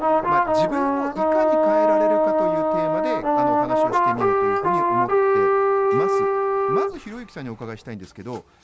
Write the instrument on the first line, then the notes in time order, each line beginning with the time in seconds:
trombone
0.00 D#4
0.23 F4
0.46 D#4
0.69 C#4
1.15 D#4
3.22 D4
3.67 D#4
3.92 F4
4.19 G4
4.63 F4
5.08 G4